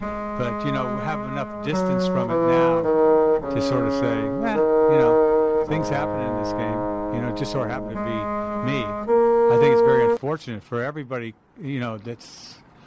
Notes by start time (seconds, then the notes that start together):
0.01 G#3
1.71 F#3
2.27 E3
2.82 D#3
3.41 C#3
4.52 D#3
5.66 G#2
7.93 G#3
9.06 A#3